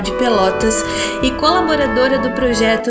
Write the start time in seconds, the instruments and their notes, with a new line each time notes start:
0.00 bassoon B3, clarinet F#4, oboe B4, flute D5
0.37 bassoon A3
0.69 bassoon G#3, clarinet E4
1.40 bassoon A3, oboe A4, flute C#5
1.77 bassoon G#3
2.10 bassoon F#3, clarinet A3
2.46 bassoon E3, oboe G#4